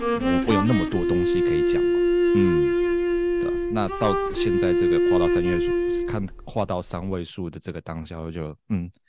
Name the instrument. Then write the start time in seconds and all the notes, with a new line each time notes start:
viola
0.00 A#3
0.21 C4
0.48 D4
0.66 D#4
0.92 F4
3.88 G4
4.35 F4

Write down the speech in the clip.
我我有那么多东西可以讲嘛，嗯。对，那到现在这个跨到三位数，看跨到三位数的这个当下，我就嗯，